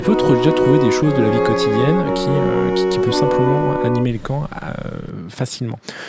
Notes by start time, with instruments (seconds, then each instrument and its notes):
0.00 bassoon B2, saxophone D#4, viola F#4, flute B4
1.01 bassoon F3, saxophone C#4, viola G#4, flute C#5
2.04 bassoon F#3, viola F#4, flute A#4
3.05 bassoon B2, saxophone D4, flute B4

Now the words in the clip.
peut déjà trouver des choses de la vie quotidienne qui, euh, qui peut simplement animer le camp euh, facilement.